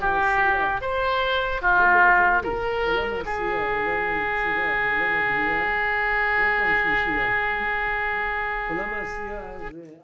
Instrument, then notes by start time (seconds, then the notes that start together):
oboe
0.00 G4
0.81 C5
1.61 F4
2.43 A#4
3.25 G#4